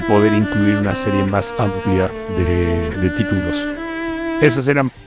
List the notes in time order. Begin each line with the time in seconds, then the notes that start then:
0.00 E4
0.41 D4
0.86 C4
1.28 A#3
2.08 A3
2.94 D4
3.75 E4